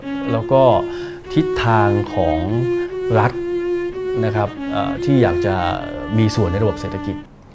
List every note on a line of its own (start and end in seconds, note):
0.02 0.39 C#4
0.39 1.22 F4
1.25 1.65 F#4
1.65 2.06 F4
2.07 2.48 D#4
2.49 2.89 F4
2.89 3.30 F#4
3.32 3.92 F4
3.92 4.33 F#4
4.33 4.44 F4
4.47 4.55 D#4
4.55 4.97 C#4
4.97 5.57 F4
5.57 5.77 D#4
5.79 7.24 D4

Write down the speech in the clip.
แล้วก็ทิศทางของรัฐนะครับเอ่อที่อยากจะมีส่วนในระบบเศรษฐกิจ